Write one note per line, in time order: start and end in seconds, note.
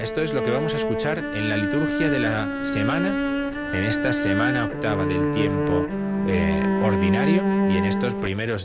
0.00 1.18 A3
1.19 2.36 D4
2.36 3.52 C#4
3.52 4.70 D4
4.72 5.89 D3
5.89 8.24 G3